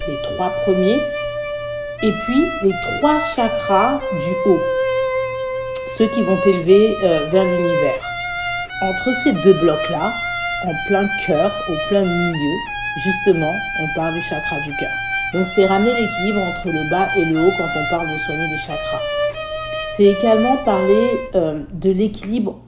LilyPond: \new Staff \with { instrumentName = "violin" } { \time 4/4 \tempo 4 = 90 d''2. e''4 | f''8 e''8 d''4 c''2~ | c''4 cis''4 dis''4 c''4 | f''4 fis''4 dis''4 f''4 |
g''4 dis''4 f''8 ais''8 gis''4 | g''4 gis''4 g''4 f''4~ | f''4 g''4 f''4 g''4 | dis''8 d''8 dis''4 d''4 c''4 | }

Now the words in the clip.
les trois premiers, et puis les trois chakras du haut, ceux qui vont élever euh, vers l'univers. Entre ces deux blocs-là, en plein cœur, au plein milieu, justement, on parle du chakra du cœur. Donc c'est ramener l'équilibre entre le bas et le haut quand on parle de soigner des chakras. C'est également parler euh, de l'équilibre